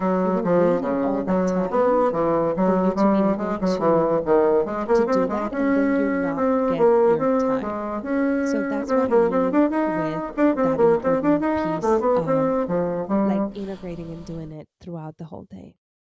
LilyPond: \new Staff \with { instrumentName = "bassoon" } { \time 4/4 \tempo 4 = 142 fis4 f4 cis4 fis4 | b4 e4 fis4 g4 | gis8 fis8 e4 dis4 gis8 ais8 | c'8 gis8 cis'2 c'4 |
ais4 c'4 gis4 cis'4~ | cis'4 c'8 ais8 c'8 d'8 dis'4~ | dis'8 d'8 c'8 ais8 c'8 d'8 dis'4 | a8 b8 c'4 f4 g4 | }